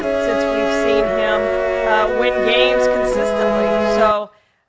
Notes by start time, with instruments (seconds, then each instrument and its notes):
0.00 cello C#4 G#4, horn C#5, flute E5
1.04 cello A#3 F#4
2.07 cello B3, horn B4, flute D#5
3.13 cello G#3 G#4, flute E5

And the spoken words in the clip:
since we've seen him uh, win games consistently. So,